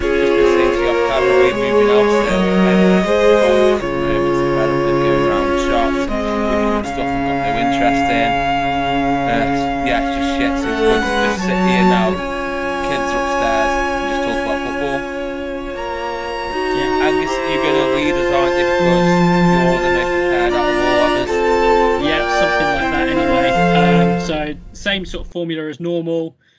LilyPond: <<
  \new Staff \with { instrumentName = "violin" } { \time 4/4 \tempo 4 = 79 cis''2. dis''4~ | dis''4 cis''2. | dis''4 f''2.~ | f''2 fis''4 a''4 |
gis''1~ | gis''8. ais''2. a''16~ | a''2. ais''4 | a''4 g''4. f''4. | }
  \new Staff \with { instrumentName = "violin" } { \time 4/4 gis'4 ais'8 c''8 cis''2 | c''4 gis'2.~ | gis'1~ | gis'2 a'8 b'8 cis''4~ |
cis''1~ | cis''2~ cis''8. c''4~ c''16~ | c''2. d''4 | a'4 d''4 c''2 | }
  \new Staff \with { instrumentName = "viola" } { \time 4/4 f'4. fis'8 gis'4 ais'4 | gis'8 fis'8 f'2. | c'4 cis'2.~ | cis'2. fis'4 |
f'1~ | f'4.~ f'16 fis'4 g'4 f'16~ | f'1~ | f'2 e'4 a'4 | }
  \new Staff \with { instrumentName = "cello" } { \time 4/4 cis'8 c'8 ais4 gis4 fis4 | gis4 cis2 cis'4 | gis4 cis2.~ | cis4 cis'4 a8 gis8 fis4 |
cis'1~ | cis'8. ais4 dis'4 e'4 f'16~ | f'8. f4~ f16 f'4 d'4 | c'4 ais4 c'4 f4 | }
>>